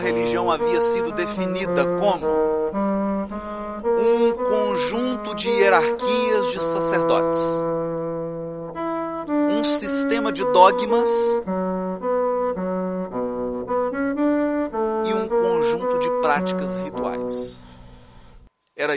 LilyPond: \new Staff \with { instrumentName = "bassoon" } { \time 4/4 \tempo 4 = 110 ais,4 ais4 gis8 fis8 f4 | dis4 g4 gis4 ais4 | b4 gis4 ais4 b4 | e1 |
e'4 d'4 cis'4 b4 | ais4 fis4 b4 fis4 | b,4 b8 cis'8 d'4 a4 | ais4 b4 fis4 b,4 | }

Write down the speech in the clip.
religião havia sido definida como um conjunto de hierarquias de sacerdotes, um sistema de dogmas e um conjunto de práticas rituais. Era